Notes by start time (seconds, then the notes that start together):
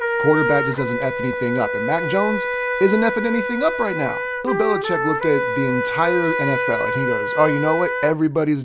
0.00 A#4
0.77 B4
4.46 G4
4.83 A4
5.20 B4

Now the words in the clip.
Quarterback just doesn't F anything up. And Mac Jones isn't effing anything up right now. Bill Belichick looked at the entire NFL and he goes, Oh, you know what everybody's